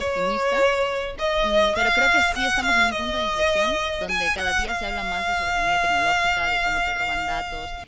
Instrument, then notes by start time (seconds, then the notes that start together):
violin
0.00 C#5
1.18 D#5
1.75 F5
2.35 F#5
2.62 F5
2.91 D#5
4.08 G#5
4.37 F#5
4.67 F5